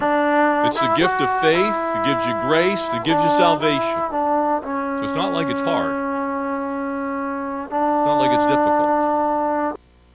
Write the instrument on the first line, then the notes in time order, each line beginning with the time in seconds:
trombone
0.00 D4
0.75 E4
1.03 F#4
1.54 E4
3.08 D4
3.59 E4
4.11 D4
4.63 C#4
7.70 D4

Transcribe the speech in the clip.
It's the gift of faith that gives you grace, that gives you salvation. So it's not like it's hard, it's not like it's difficult.